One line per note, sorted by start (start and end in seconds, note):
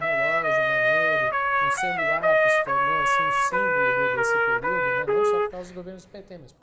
0.00 0.43 E5
0.43 1.31 D#5
1.31 1.75 C#5
1.76 1.97 F#5
1.97 2.19 E5
2.22 2.66 D#5
2.66 3.51 C#5
3.51 4.17 B4
4.17 4.61 A#4
4.62 5.07 B4
5.07 5.51 G#4